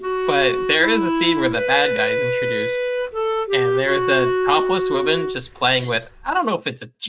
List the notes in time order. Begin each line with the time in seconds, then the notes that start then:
0.00 F#4
0.79 E4
1.55 B4
3.12 A4
3.47 G4
3.84 F#4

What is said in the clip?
But there is a scene where the bad guy is introduced, and there is a topless woman just playing with. I don't know if it's a